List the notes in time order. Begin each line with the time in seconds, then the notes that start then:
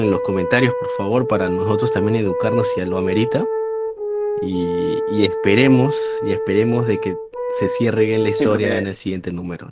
0.00 B4
1.14 A4
2.24 B4
2.83 A4
3.96 G#4
4.51 A4
7.32 B4
7.94 A4